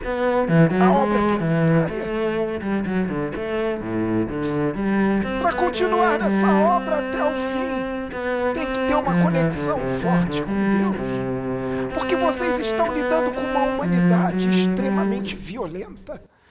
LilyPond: \new Staff \with { instrumentName = "cello" } { \time 4/4 \tempo 4 = 126 b4 e8 fis8 gis4 e4 | a4. g8 fis8 d8 a4 | a,4 d4 g4 c'8 b8 | a4 g4 c'2~ |
c'4 b4 c'4 f8 e8 | d8 c8 f8 d8 g4 c4~ | c4 c'4 b8 a8 b4 | c'4 f4 fis4 g4 | }